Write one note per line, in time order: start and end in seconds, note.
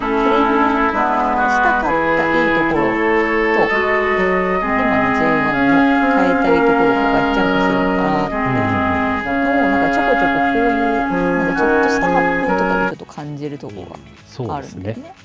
0.00 0.91 A3
0.00 0.93 C#4
0.00 1.37 E4
0.00 0.92 A4
0.92 1.84 G#3
0.92 1.85 B3
0.92 2.76 B4
1.37 1.83 F#4
1.85 2.74 E3
1.85 3.70 E4
1.85 2.74 G#4
2.74 3.67 A3
2.74 4.59 A4
2.74 3.68 C#5
3.68 4.16 G#3
3.68 4.60 F#4
3.68 5.52 D#5
4.16 4.61 F#3
4.60 5.51 G#3
4.60 5.53 C4
4.60 6.45 G#4
5.51 5.97 C#4
5.51 8.30 C#4
5.51 7.37 F5
6.00 6.45 C4
6.45 6.91 A#3
6.45 8.29 A#4
6.94 7.37 G#3
7.37 8.29 F#3
7.37 9.22 D#5
8.30 9.23 G#3
8.30 9.22 C4
8.30 11.53 G#4
9.23 11.07 C#3
9.23 12.91 C#4
9.23 11.06 F5
11.06 11.55 F3
11.06 12.90 G#5
11.53 12.01 D#3
11.53 11.99 F#4
12.01 12.46 F3
12.01 12.47 G#4
12.46 12.91 F#3
12.46 12.91 A#4